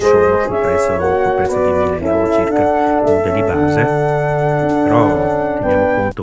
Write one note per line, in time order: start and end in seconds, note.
0.00 0.48 G#3
0.00 0.99 G#4
0.00 0.48 C5
0.00 0.49 D#5
0.48 0.99 C#4
0.48 1.48 C#5
0.48 0.99 E5
0.99 1.49 A#3
0.99 1.99 F#4
0.99 1.49 F#5
1.48 1.99 B3
1.48 1.98 B4
1.48 2.00 D5
1.99 2.49 C#4
1.99 2.48 E4
1.99 5.64 A4
1.99 2.51 E5
2.48 3.23 D4
2.48 2.99 D4
2.48 3.01 F#5
3.02 3.51 A3
3.02 3.51 E5
3.25 3.50 C#4
3.51 4.62 D3
3.51 6.12 D4
3.51 5.62 F#5
4.62 5.12 D4
5.12 5.62 C#4
5.62 6.12 B3
5.62 6.12 B4
5.62 6.12 G5